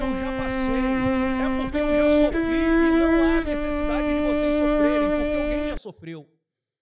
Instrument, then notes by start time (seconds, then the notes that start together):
viola
0.00 C4
1.73 D4
2.33 E4
3.45 D4